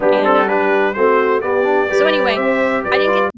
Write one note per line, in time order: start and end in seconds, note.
0.00 0.95 G3
0.00 0.23 B3
0.00 0.46 D4
0.00 0.24 G4
0.23 0.46 C4
0.23 0.47 A4
0.46 0.94 D4
0.46 0.94 G4
0.46 0.93 B4
0.93 1.42 A3
0.93 1.41 C4
0.93 1.42 F#4
0.93 1.40 C5
1.41 1.63 B3
1.41 1.89 B3
1.41 1.89 G4
1.41 2.35 D5
1.63 1.87 D4
1.89 2.37 G3
1.89 3.07 G4
1.89 2.35 B4
2.35 2.84 C4
2.35 2.82 C5
2.35 2.82 E5
2.83 3.30 G3
2.83 3.30 B4
2.83 3.30 D5
3.07 3.30 F4